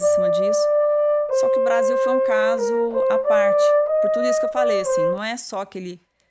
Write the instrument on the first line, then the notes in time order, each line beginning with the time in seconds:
horn
0.00 D5
1.29 C5
2.58 A#4
2.93 C5
3.24 D5
3.87 D#5
4.54 D5
4.85 C5